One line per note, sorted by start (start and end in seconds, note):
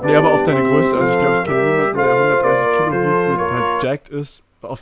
0.00 0.48 B3
0.00 0.51 D4
0.00 0.99 G4
0.00 0.47 D5
0.47 1.47 C4
0.47 0.96 C4
0.47 0.95 E5
0.96 1.44 F3
0.96 1.43 A4
0.96 1.46 F5
1.43 1.94 G3
1.43 1.94 G4
1.43 1.91 A#4
1.43 1.94 E5
1.94 2.41 A3
1.94 3.84 F4
1.94 2.64 C5
1.94 2.43 F5
2.41 2.89 A#3
2.41 2.91 D5
2.64 2.88 A#4
2.89 3.39 F3
2.89 3.37 A4
2.89 3.37 C5
3.37 3.84 A#3
3.37 3.84 A#4
3.37 3.84 C#5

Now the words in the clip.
Nee, aber auf deine Größe. Also ich glaube, ich kenne niemanden, der 130 Kilo wiegt, mit halt jacked ist, auf